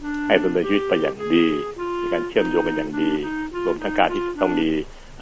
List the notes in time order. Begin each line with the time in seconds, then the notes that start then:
0.00 D4
0.60 G4
1.16 G#4
1.76 F4
2.32 D#4
2.89 D4
3.20 D#4
3.51 F4
3.77 D#4
4.06 F4
4.35 D4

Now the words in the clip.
ให้ดำเนินชีวิตไปอย่างดีมีการเชื่อมโยงกันอย่างดีรวมทั้งการที่ต้องมี